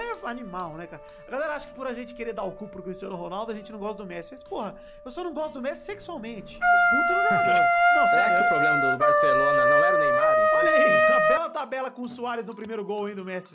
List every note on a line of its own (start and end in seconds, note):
0.00 6.60 D5
6.61 9.00 F5
9.00 10.19 D5
10.19 11.37 D#5